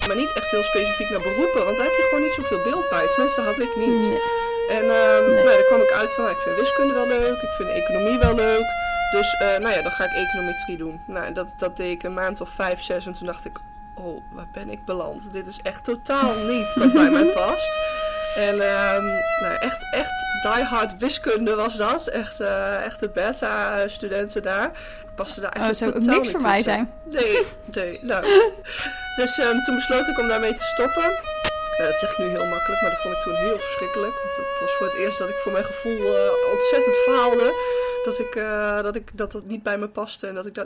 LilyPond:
\new Staff \with { instrumentName = "violin" } { \time 4/4 \tempo 4 = 50 dis''4 c''4 cis''4 ais'4 | c''4 cis''4 dis''4 f''4 | g''4 gis''2.~ | gis''4. dis''2 e''8~ |
e''8 fis''4 dis''2~ dis''8~ | dis''1 | fis''4. e''8 dis''4 e''8 dis''8 | cis''2 b'2 | }